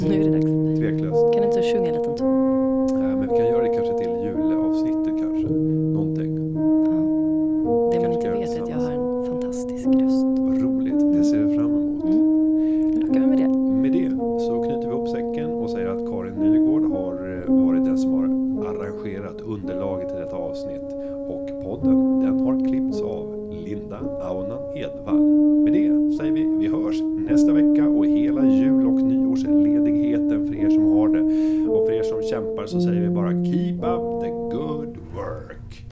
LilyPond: \new Staff \with { instrumentName = "tuba" } { \time 4/4 \tempo 4 = 55 dis4 ais4 c'4 ais4 | dis'4 dis4 dis'4 ais4 | b4 c'4 d'4 dis'4 | c'4 ais2 dis'8 cis'8 |
c'4 gis4 cis'2 | c'4 gis4 cis'4 d'4 | dis'4 d'4 c'4 d'4 | dis'4 a4 f4 ais4 | }